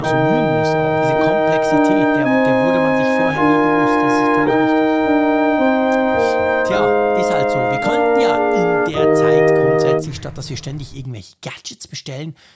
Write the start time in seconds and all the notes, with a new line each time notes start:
0.00 D#3 D#4 A#4 G5
1.15 D#4
1.69 D4
2.23 C4 C5 G#5
3.35 D4 F4 A#4
4.47 D#4 G5
5.05 D4
5.58 C4 C5
6.14 A#3
6.70 G#3 F5
7.81 A#3 D4 A#4
8.34 G#4
8.92 D#3 A#3 G4 D#5